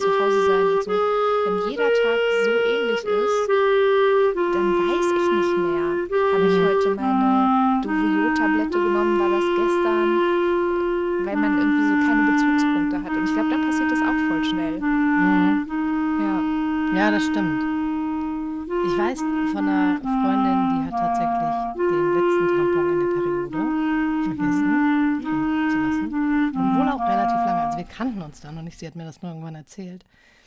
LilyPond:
\new Staff \with { instrumentName = "clarinet" } { \time 4/4 \tempo 4 = 69 g'4 gis'4 ais'4. gis'8 | g'4 f'2 g'4 | c'4 dis'4 f'2~ | f'4 d'2 dis'4~ |
dis'4 d'4 dis'2~ | dis'4. f'8 dis'8 d'8 c'4 | ais4 f'2 dis'4 | d'4 dis'4 d'8 c'8 ais4 | }